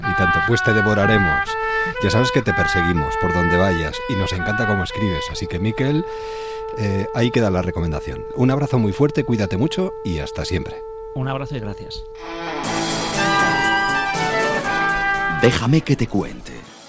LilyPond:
\new Staff \with { instrumentName = "oboe" } { \time 4/4 \tempo 4 = 123 g'4 fis'4 g'4 a'4 | b'4 g'4 a'2 | b'4 fis'4 b'4 a'4~ | a'1~ |
a'1~ | a'1~ | a'2. g'4~ | g'4 a'4 g'2 | }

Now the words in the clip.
y tanto. Pues te devoraremos. Ya sabes que te perseguimos por donde vayas y nos encanta cómo escribes. Así que, Miquel, eh, ahí queda la recomendación. Un abrazo muy fuerte, cuídate mucho y hasta siempre. Un abrazo y gracias. Déjame que te cuente